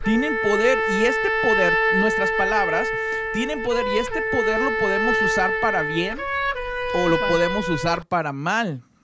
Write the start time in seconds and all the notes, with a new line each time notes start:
0.03 A4
3.69 B4
4.10 A4
6.17 C#5
6.54 B4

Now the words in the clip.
Tienen poder y este poder, nuestras palabras, tienen poder y este poder lo podemos usar para bien o lo podemos usar para mal.